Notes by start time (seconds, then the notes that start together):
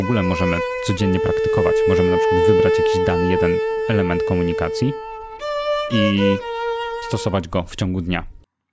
0.00 B4
0.98 A4
5.39 D5
5.90 C#5
6.17 B4
6.39 A#4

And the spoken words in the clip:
ogóle możemy codziennie praktykować. Możemy na przykład wybrać jakiś dany jeden element komunikacji i stosować go w ciągu dnia.